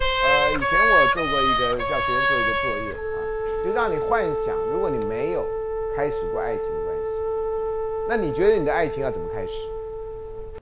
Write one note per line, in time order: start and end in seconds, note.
0.00 0.57 C5
0.60 1.16 C#5
1.16 1.74 D#5
1.79 2.94 C#5
2.94 10.58 A4